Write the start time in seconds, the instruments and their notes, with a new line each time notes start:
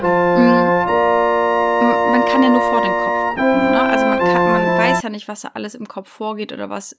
0.00 tuba F3, trombone F4, horn C5, trumpet A5
0.85 tuba A#3, horn D5, trumpet A#5
3.36 tuba C4, trombone E4, horn C5, trumpet G5
4.19 tuba F3, trombone F4, trumpet A5
4.61 trombone E4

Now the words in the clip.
mm, man kann ja nur vor den Kopf gucken, ne? Also man kann, man weiß ja nicht, was da alles im Kopf vorgeht oder was